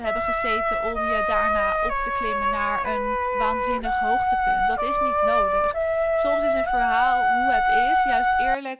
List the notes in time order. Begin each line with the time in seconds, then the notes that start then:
0.03 E5
0.94 D#5
1.89 C#5
2.84 B4
3.83 F#5
4.77 D5
5.73 E5
6.65 F#5